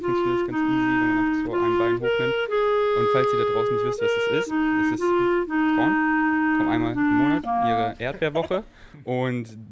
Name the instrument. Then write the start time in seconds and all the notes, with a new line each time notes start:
clarinet
0.00 F4
0.49 D#4
1.49 F4
2.00 A#4
2.48 G#4
3.97 A#4
4.46 D#4
4.97 F4
5.46 D#4
6.92 D4
7.42 A#3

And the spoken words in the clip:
funktioniert das ganz easy, wenn man einfach so ein Bein hochnimmt. Und falls ihr da draußen nicht wisst, was das ist, das ist, Frauen, kommen einmal im Monat, ihre Erdbeerwoche. und